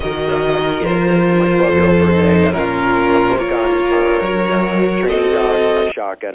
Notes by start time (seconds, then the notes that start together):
0.00 D#3 F#4 A#4 D#5
0.82 F3 F4 C5
1.67 F2 A4
2.10 D#4
2.52 A#2 C#4 F4 A#4
3.36 A#3 F4 A#4 C#5
4.20 F#3 F#4
5.04 C4 A4 D#5